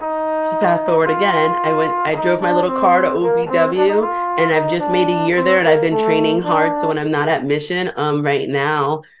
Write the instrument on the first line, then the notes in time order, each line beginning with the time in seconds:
trombone
0.00 D#4
1.03 F4
2.16 D#4
2.40 D4
2.65 C4
3.19 A#3
3.47 C4
3.75 D4
3.88 D#4
4.01 F4
4.53 D#4
4.78 D4
5.35 C4
5.64 A#3
5.89 A3
6.42 D4